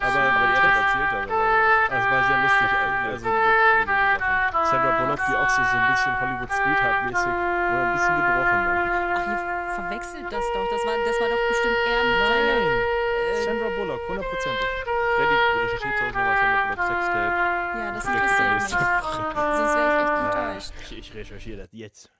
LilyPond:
\new Staff \with { instrumentName = "oboe" } { \time 4/4 \tempo 4 = 93 g'2 a'4 g'4~ | g'4 a'4 g'8 fis'8 e'4 | fis'2 g'4 f'4~ | f'1 |
ais'1~ | ais'2 c''4 ais'4~ | ais'8 gis'8 g'4 f'2 | g'4 f'8 dis'8 d'2 | }